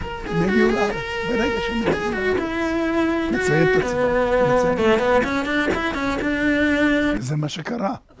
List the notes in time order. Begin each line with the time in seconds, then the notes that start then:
0.01 A#4
0.26 G#4
0.48 F#4
0.69 G#4
0.90 A#4
1.92 G#4
2.13 F#4
2.38 E4
3.33 F#4
3.82 B3
4.77 A3
4.98 B3
5.24 C#4
5.45 D4
5.74 E4
5.94 C#4
6.21 D4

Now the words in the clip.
הם יגיעו לארץ. ברגע שהם יגיעו לארץ, נצייד את הצבא, ננצח במלחמה. וזה מה שקרה.